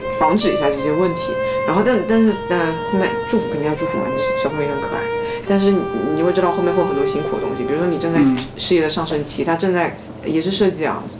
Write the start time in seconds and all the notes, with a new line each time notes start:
0.00 C5
0.39 D5
0.76 C5
2.25 A#4
3.76 C5
4.48 A#4
5.45 G4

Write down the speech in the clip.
防止一下这些问题？然后但但是当然后面祝福肯定要祝福嘛，你小朋友也很可爱，但是你你会知道后面会有很多辛苦的东西，比如说你正在嗯事业的上升期，他正在也是设计啊。